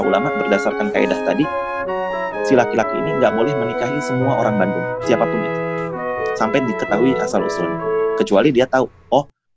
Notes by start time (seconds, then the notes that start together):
0.00 C#4 G#4 F5
0.69 F#5
0.93 C4 D#4 G#5
1.41 C#4 F4 C#5
1.84 F#3 F#4 A#5
2.12 E4
2.30 G#3 D#4 C5 G#5
2.56 A#4 F#5
2.80 C#4 E4 G#4 E5
3.05 B3
3.25 A3 C#5 F#5
3.72 B3 B4
4.19 B2 D#4
4.99 E3 G#4 E5
5.91 B3 F#4 D#5
6.17 A3
6.38 G#3 E4 E5
6.62 F#3 A4
6.87 E3 B3 G#4
7.08 F#3 A4
7.30 G#3 E4 B4
7.37 D5
7.55 E3 G#4
7.78 A3 A4 C#5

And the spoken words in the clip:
ulama berdasarkan kaidah tadi, si laki-laki ini nggak boleh menikahi semua orang Bandung, siapa pun itu, sampai diketahui asal usulnya. Kecuali dia tahu, oh